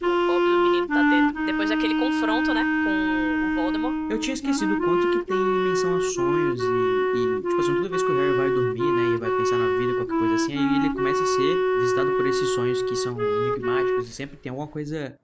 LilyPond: \new Staff \with { instrumentName = "clarinet" } { \time 4/4 \tempo 4 = 137 f'2 d'4 dis'4~ | dis'1~ | dis'2 cis'8 dis'8 f'4 | fis'2 f'4 fis'4~ |
fis'4 f'4 fis'2 | f'4 fis'2 e'4 | cis'4 fis'2.~ | fis'2 gis'4 fis'4 | }